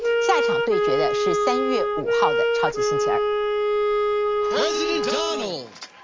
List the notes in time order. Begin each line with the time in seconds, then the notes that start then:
0.00 A#4
0.68 G#4
2.03 A#4
2.73 G#4